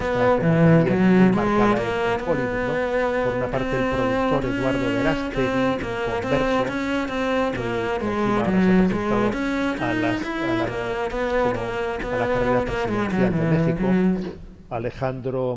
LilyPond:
\new Staff \with { instrumentName = "cello" } { \time 4/4 \tempo 4 = 135 b4 e4 fis4 gis4 | ais4 b2. | c'2 cis'2 | c'4 ais4 c'4 cis'4 |
c'4 ais4 gis4 fis4 | gis4 cis'4 dis'4 e'4 | ais4 b4 ais4 b4~ | b8 ais8 gis8 fis8 e4 fis4 | }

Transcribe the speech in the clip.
está como también muy marcada en, Hollywood, ¿no? Por una parte el productor Eduardo Verástegui, un converso, muy que encima ahora se ha presentado a las a la, como a la carrera presidencial de México, Alejandro